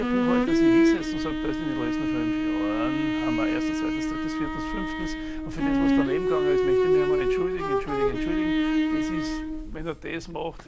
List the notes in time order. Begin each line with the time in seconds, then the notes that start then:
0.00 B3
0.47 E4
0.99 D#4
5.59 C#4
6.06 F#4
7.59 G4
7.88 G#4
8.13 D#4